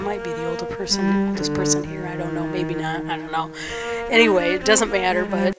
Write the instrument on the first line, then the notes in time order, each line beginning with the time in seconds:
cello
0.00 A#3
0.89 G3
1.38 D3
1.84 D#3
3.67 A#3
4.12 D#4
4.37 D4
4.61 C4
4.85 A#3
5.10 G#3
5.29 G3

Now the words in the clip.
might be the older person, the oldest person here. I don't know, maybe not. I don't know. Anyway, it doesn't matter, but